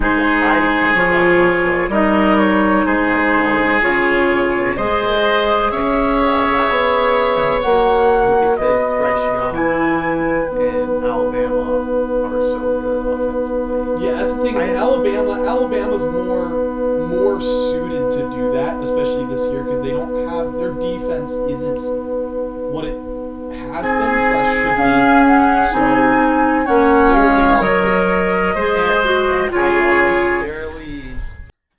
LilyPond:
<<
  \new Staff \with { instrumentName = "flute" } { \time 4/4 \tempo 4 = 63 c''4 cis''4 dis''8 cis''8 c''4 | cis''4 dis''4 e''2 | fis''4 dis''4 gis''4 fis''4~ | fis''1~ |
fis''1~ | fis''1~ | fis''4 gis''4 f''8 fis''8 gis''4 | fis''8 f''8 dis''2 cis''4 | }
  \new Staff \with { instrumentName = "oboe" } { \time 4/4 gis'2 ais'4 gis'4~ | gis'4 c''4 cis''2~ | cis''4 b'2.~ | b'1~ |
b'1~ | b'1~ | b'4 gis'2. | cis''2 c''4 gis'4 | }
  \new Staff \with { instrumentName = "clarinet" } { \time 4/4 dis'4 f'4 dis'2 | f'4 gis'2. | fis'2 e'4 dis'4~ | dis'1~ |
dis'1~ | dis'1~ | dis'2 cis'4 dis'4 | cis'4 ais'4 gis'8 fis'8 f'4 | }
  \new Staff \with { instrumentName = "bassoon" } { \time 4/4 gis4 f4 g4 gis4 | cis4 gis4 cis'4 b4 | ais4 b4 e4 b4~ | b1~ |
b1~ | b1~ | b4 c'4 cis'4 c'4 | ais8 gis8 fis4 gis4 cis4 | }
>>